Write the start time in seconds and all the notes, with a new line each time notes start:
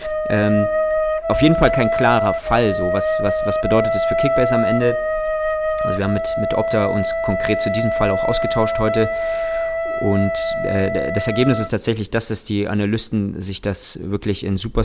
0.00 D#5
1.21 E5
2.42 D#5
3.62 E5
4.79 D#5
6.01 E5